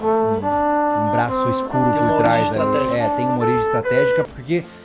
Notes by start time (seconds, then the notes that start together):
0.00 A3
0.41 D4
1.26 C4
1.72 D4
2.55 C4
2.98 D4
3.40 A4
3.83 B4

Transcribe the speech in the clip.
um, um braço escuro por trás. É, tem uma origem estratégica porque